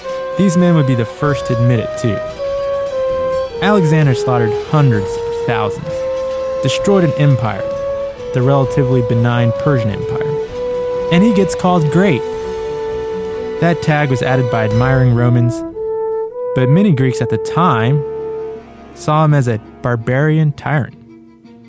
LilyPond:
\new Staff \with { instrumentName = "horn" } { \time 4/4 \tempo 4 = 103 c''2 cis''4 dis''4 | cis''4 c''4 ais'4 gis'4 | ais'2 c''2~ | c''4 cis''4 b'2 |
cis''4 a'4 b'2 | a'1 | b'2 e'4 a'4 | b'4 a'2. | }